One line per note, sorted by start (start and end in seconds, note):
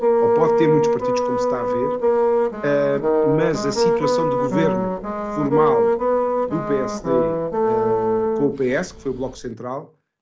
0.00 0.98 A#3
0.98 1.98 B3
2.00 2.50 A#3
2.50 3.00 G#3
3.00 3.50 D#3
3.53 3.74 G#3
3.74 3.99 A#3
3.99 4.49 B3
4.50 5.00 F#3
5.02 5.49 G#3
5.49 5.97 A#3
5.97 6.47 B3
6.49 6.99 G#3
7.03 7.50 E3
7.50 8.50 A3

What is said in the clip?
ou pode ter muitos partidos, como se está a ver, uh, mas a situação de governo formal do PSD uh, com o PS, que foi o Bloco Central,